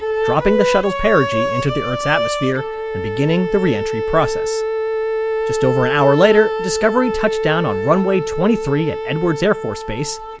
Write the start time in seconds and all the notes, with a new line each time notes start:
0.00 A4
0.40 B4
0.83 C#5
1.67 D5
2.56 A4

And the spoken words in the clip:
dropping the shuttle's perigee into the Earth's atmosphere and beginning the reentry process. Just over an hour later, Discovery touched down on runway 23 at Edwards Air Force Base,